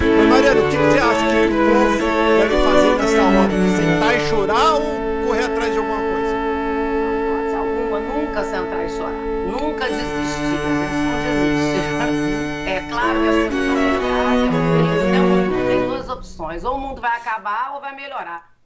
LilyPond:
<<
  \new Staff \with { instrumentName = "violin" } { \time 4/4 \tempo 4 = 120 a'4. b'8 cis''4 b'4 | cis''4 d''4 e''4 fis''4~ | fis''4 e''2.~ | e''1~ |
e''2.~ e''8. fis''16~ | fis''1~ | fis''2 cis''4 fis''8 e''8 | dis''4 cis''2 b'4 | }
  \new Staff \with { instrumentName = "violin" } { \time 4/4 e'4 fis'8 gis'8 a'4 b'4 | a'4 fis'4 a'2~ | a'1~ | a'1~ |
a'1~ | a'1~ | a'2. fis'4~ | fis'4 gis'4 fis'2 | }
  \new Staff \with { instrumentName = "viola" } { \time 4/4 cis'4 d'4 e'2~ | e'4 d'4 cis'4 d'4~ | d'4 cis'2.~ | cis'1~ |
cis'2.~ cis'8. d'16~ | d'1~ | d'2 e'4 cis'4 | b4. ais16 gis16 ais4 dis'4 | }
  \new Staff \with { instrumentName = "cello" } { \time 4/4 a4 d4 a4 gis4 | a4 b4 a8 g8 fis8 e8 | d4 a2.~ | a1~ |
a1 | d1~ | d2 a4 ais4 | b4 e4 fis4 b,4 | }
>>